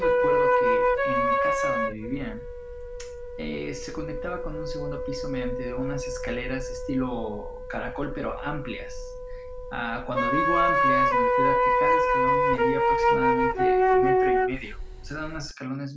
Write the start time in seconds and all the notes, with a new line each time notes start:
0.00 B4
0.96 C#5
1.92 B4
10.15 C#5
11.11 B4
12.57 A#4
13.54 F#4